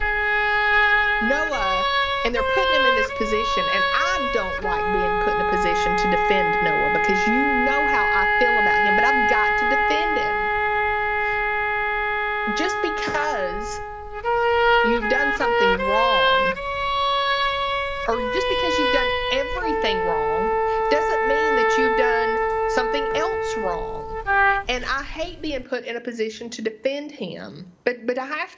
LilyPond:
\new Staff \with { instrumentName = "oboe" } { \time 4/4 \tempo 4 = 78 gis'2 cis''4 c''4 | cis''2 gis'2~ | gis'1~ | gis'1~ |
gis'2~ gis'8 ais'4 gis'8 | ais'8 c''4 cis''2 b'8~ | b'4. a'2~ a'8~ | a'2.~ a'8 g'8 | }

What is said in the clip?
Noah and they're putting him in this position and i don't like being put in a position to defend noah because you know how i feel about him but i've got to defend him just because you've done something wrong or just because you've done everything wrong doesn't mean that you've done something else wrong and i hate being put in a position to defend him but but i have